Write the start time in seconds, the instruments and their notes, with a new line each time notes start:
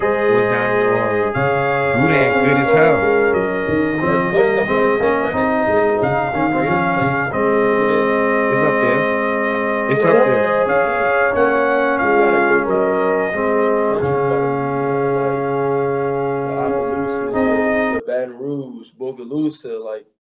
0.00 tuba G#3, trombone G#4, horn C5, trumpet D#5
1.33 tuba C#3, horn C#5, trumpet F5
1.97 trombone C#4, tuba C#4, horn G#4
2.32 tuba C4
2.65 tuba A#3, horn A#4
3.01 tuba G#3
3.33 tuba F#3, trumpet D#5
3.68 tuba D#3
4.00 tuba F3, trombone C4, horn G#4
4.31 tuba G3, trombone A#3
4.66 tuba G#3, trombone C4
4.99 tuba A#3, trombone C#4
5.32 tuba C4, trombone D#4
5.67 tuba G#3
6.02 tuba C#3, trumpet F5
6.33 tuba D#3, trombone C#4
6.50 trombone C4
6.63 tuba F3, trombone C#4
7.00 tuba C#3
7.31 tuba G#3, trombone C4, trumpet D#5
9.99 trombone G#4, horn C5
10.65 tuba C#4, horn C#5, trumpet F5
11.32 tuba A#3, trombone C#4, trumpet F#5
11.98 tuba G#3, horn F4, trumpet F5
12.64 tuba F#3, horn A#4, trumpet D#5
13.32 tuba G#3, trombone C4, horn G#4
14.00 tuba C#3, trombone C#4, trumpet F5
16.66 tuba C#4
17.32 tuba C4, trombone D#4, trumpet D#5